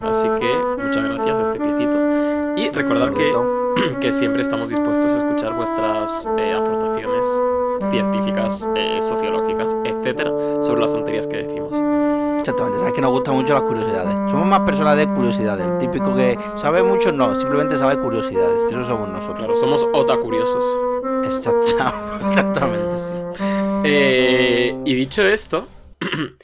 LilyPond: \new Staff \with { instrumentName = "bassoon" } { \time 4/4 \tempo 4 = 77 a8 b8 cis'8 a8 d'4. cis'8 | b4 cis'4 d'4 e'4 | a4 b4 g4 a4~ | a4 d2 d'4 |
b4 a4 g2 | f8 g8 gis8 ais8 c'4. ais8 | gis4 ais4 b4 c'8 ais8 | gis8 g8 f4 g4 c4 | }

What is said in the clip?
Así que muchas gracias a este piecito. Y recordar que, que siempre estamos dispuestos a escuchar vuestras eh, aportaciones científicas, eh, sociológicas, etcétera, sobre las tonterías que decimos. Exactamente, sabes que nos gustan mucho las curiosidades. Somos más personas de curiosidades. El típico que sabe mucho, no, simplemente sabe curiosidades. Eso somos nosotros. Claro, somos otacuriosos. Exacta- Exactamente, sí. Eh, y dicho esto,